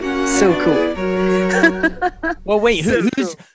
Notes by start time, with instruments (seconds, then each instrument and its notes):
0.00 cello A#3, viola C#4, violin F#4 F#5
0.48 cello B3, viola D4, violin D5
0.68 viola E4, violin G#4
0.94 cello F#3, viola F#4, violin A#4 C#5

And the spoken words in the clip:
So cool. so cool. well, wait, who, so who's cool.